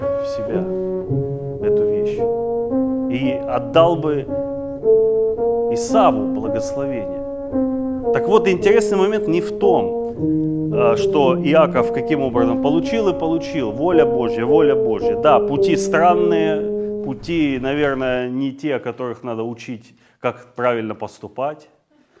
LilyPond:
\new Staff \with { instrumentName = "tuba" } { \time 4/4 \tempo 4 = 112 cis'4 fis4 cis4 gis4 | ais4 c'4 cis'4 cis4 | cis'4 a4 ais4 c'4 | cis'2 c'4 ais4 |
gis2 ais4 dis4 | gis8 g8 f4 ais4 c'4 | cis'2 ais4 a4 | ais8 gis8 g4 gis2 | }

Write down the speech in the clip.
в себя эту вещь. И отдал бы Исаву благословение. Так вот, интересный момент не в том, а, что Иаков каким образом получил и получил. Воля Божья, воля Божья. Да, пути странные, пути, наверное, не те, которых надо учить, как правильно поступать.